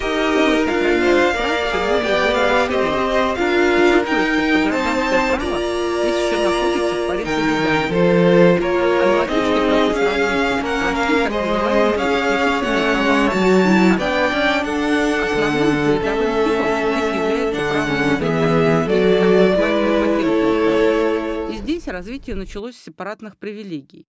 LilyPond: <<
  \new Staff \with { instrumentName = "violin" } { \time 4/4 \tempo 4 = 89 dis''4 f''2 g''8 f''8 | dis''4 f''4 g''4 a''4 | ais''2~ ais''8. g''4 c''16~ | c''8. cis''4 dis''4 f''4 fis''16~ |
fis''16 f''8 dis''4 f''4 fis''4 a''16~ | a''8. g''4 fis''2 e''16~ | e''2 fis''4 e''4 | d''2 cis''2 | }
  \new Staff \with { instrumentName = "violin" } { \time 4/4 ais'4. c''8 d''2 | c''4 ais'2 c''4 | d''2~ d''8. ais'4 a'16~ | a'8. ais'4 gis'2 ais'16~ |
ais'8. c''4 cis''2~ cis''16~ | cis''8. d''4 a'2~ a'16~ | a'2. gis'4 | a'4 b'4 a'2 | }
  \new Staff \with { instrumentName = "viola" } { \time 4/4 g'4 f'4 ais'8 gis'8 g'4~ | g'4 f'4 dis'2 | f'2~ f'8. dis'4 f'16~ | f'4.~ f'16 dis'4 cis'4~ cis'16~ |
cis'8. gis'2 cis'4 fis'16~ | fis'16 e'8 d'2. cis'16~ | cis'2 d'8 cis'8 b4 | fis'4 e'2. | }
  \new Staff \with { instrumentName = "cello" } { \time 4/4 dis'4 d'4 ais4 b4 | c'4 d'4 dis'4 c'4 | ais2~ ais8. dis4 f16~ | f8. ais4 c'4 cis'4 ais16~ |
ais8. gis4 cis'4 a8 gis8 fis16~ | fis8. b8 cis'8 d'4 d4 a16~ | a2 d4 e4 | fis4 gis4 a2 | }
>>